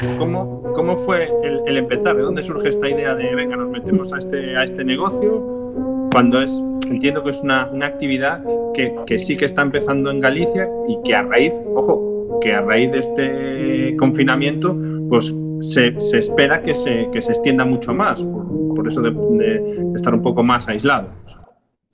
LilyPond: \new Staff \with { instrumentName = "tuba" } { \time 4/4 \tempo 4 = 94 b,4 b4 ais4 gis8 fis8 | gis8 ais8 b4 fis2 | b4 c'2 cis'4~ | cis'4~ cis'16 ais4 fis4 gis8.~ |
gis16 ais4 b8 ais8 gis4 ais8.~ | ais4~ ais16 dis2~ dis8.~ | dis4 gis8 ais8 b4 ais4 | fis8 f8 dis4 gis4 f4 | }